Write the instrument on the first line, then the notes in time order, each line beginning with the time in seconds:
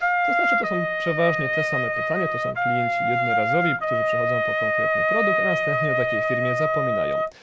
trumpet
0.00 F5
0.63 D#5
2.55 F5
3.80 D#5